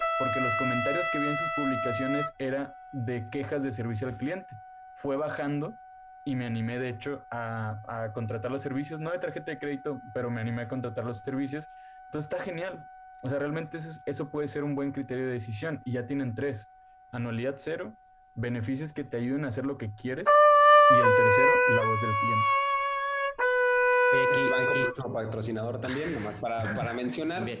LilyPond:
\new Staff \with { instrumentName = "trumpet" } { \time 4/4 \tempo 4 = 77 e''2. fis''4~ | fis''1~ | fis''1~ | fis''1~ |
fis''1~ | fis''1~ | fis''2 d''4 b'4 | cis''2 b'2 | }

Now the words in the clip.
porque los comentarios que vi en sus publicaciones era de quejas de servicio al cliente. Fue bajando y me animé, de hecho, a, contratar los servicios, no de tarjeta de crédito, pero me animé a contratar los servicios. Entonces está genial. O sea, realmente eso, eso puede ser un buen criterio de decisión y ya tienen tres. Anualidad cero, beneficios que te ayuden a hacer lo que quieres y el tercero, la voz del cliente. Oye, aquí, aquí... patrocinador también, nomás para, para mencionar.